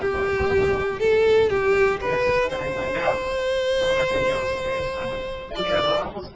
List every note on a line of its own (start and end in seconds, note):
0.00 0.99 G4
0.99 1.49 A4
1.49 1.99 G4
2.00 2.49 B4
2.49 5.51 C5
5.55 6.02 D5